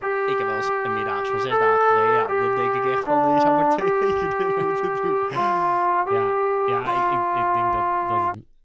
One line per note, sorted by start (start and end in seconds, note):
0.02 1.50 G4
1.50 2.26 A4
2.28 3.04 G4
3.05 3.79 D4
3.79 5.31 G4
5.34 6.06 F4
6.06 6.82 G4
6.86 8.34 F4